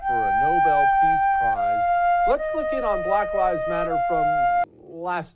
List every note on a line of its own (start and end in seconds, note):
0.00 1.55 G5
1.55 2.33 F5
2.36 3.88 D#5
3.88 4.64 F5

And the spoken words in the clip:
for a Nobel Peace Prize. Let's look in on Black Lives Matter from last